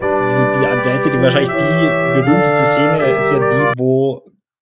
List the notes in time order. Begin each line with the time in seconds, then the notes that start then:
0.00 G3 D4 B4 D5
0.76 G4
1.15 F3
1.47 E3 C#5 E5
2.22 D3 A4 F5
2.29 D5
2.99 G3 G4 A#4 E5
3.40 D5
3.56 F4